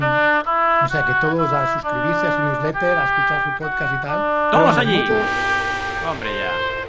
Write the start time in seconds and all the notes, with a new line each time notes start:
0.00 D4
0.44 E4
0.89 F#4
1.37 E4
1.82 D4
2.72 G4
3.60 F#4
4.07 D4
4.83 G4
6.22 C5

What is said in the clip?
o sea que todos a suscribirse a su newsletter, a escuchar su podcast y tal. Todos allí. Hombre, ya.